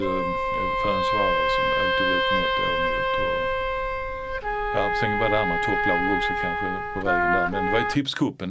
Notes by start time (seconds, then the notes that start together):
0.00 C5
4.42 G#4
7.04 F4
7.52 G#4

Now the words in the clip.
uh, Ferencvaros som åkte vi ut något år mot. Och, Ja, sen var det andra topplag också kanske på vägen där. Men det var ju tipskuppen